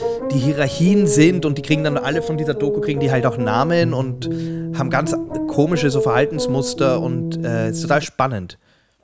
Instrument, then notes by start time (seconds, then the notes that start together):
tuba
0.00 A#3
0.20 C4
0.41 C#4
0.85 G#3
1.26 C#3
1.69 C#4
1.88 B3
2.12 A#3
2.53 G#3
2.96 A#3
3.37 B3
3.80 B2
4.21 E3
5.04 E4
5.29 D#4
5.50 C#4
5.72 B3
5.91 A3
6.35 B3
6.75 E3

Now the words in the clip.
die Hierarchien sind und die kriegen dann alle von dieser Doku, kriegen die halt auch Namen und haben ganz komische so Verhaltensmuster und äh, ist total spannend.